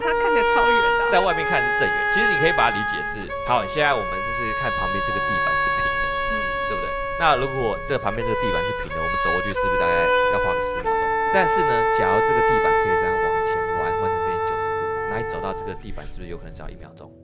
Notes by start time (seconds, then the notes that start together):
0.00 A#4
1.27 G#4
3.28 C#5
8.19 B4
8.89 C#5
9.54 B4
10.84 A4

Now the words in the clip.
它看起来超圆的啊。在外面看是正圆，其实你可以把它理解是，好，你现在我们是不是看旁边这个地板是平的？嗯。对不对？那如果这个旁边这个地板是平的，我们走过去是不是大概要花个十秒钟？但是呢，假如这个地板可以这样往前弯，弯成跟你九十度，那你走到这个地板是不是有可能只要一秒钟？